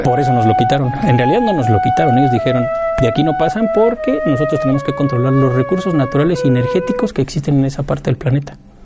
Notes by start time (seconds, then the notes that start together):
0.00 F#5
0.81 G#5
1.60 F#5
2.36 E5
3.14 F#5
3.55 E5
3.95 D#5
4.72 C#5
6.33 B4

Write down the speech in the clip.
Por eso nos lo quitaron. En realidad no nos lo quitaron. Ellos dijeron, de aquí no pasan porque nosotros tenemos que controlar los recursos naturales y energéticos que existen en esa parte del planeta.